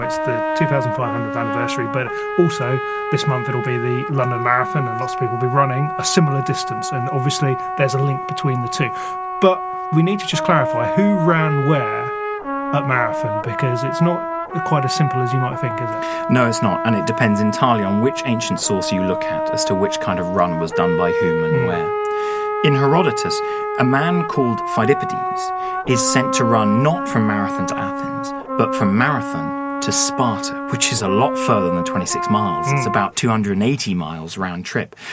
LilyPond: \new Staff \with { instrumentName = "trombone" } { \time 4/4 \tempo 4 = 58 dis'4 cis'4 gis'2 | fis'1~ | fis'2 dis'4 gis'4 | cis'8 dis'8 e'4 fis'4 e'4~ |
e'2 dis'2 | ais'4 gis'2~ gis'8 f'8 | fis'4 c'4 cis'4. c'8 | cis'2 c'4 f'4 | }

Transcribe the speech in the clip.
It's the 2500th anniversary, but also this month it'll be the London Marathon, and lots of people will be running a similar distance. And obviously, there's a link between the two. But we need to just clarify who ran where at Marathon because it's not quite as simple as you might think, is it? No, it's not. And it depends entirely on which ancient source you look at as to which kind of run was done by whom and mm. where. In Herodotus, a man called Phidippides is sent to run not from Marathon to Athens, but from Marathon to Sparta, which is a lot further than 26 miles. Mm. It's hmm. about 280 miles round trip.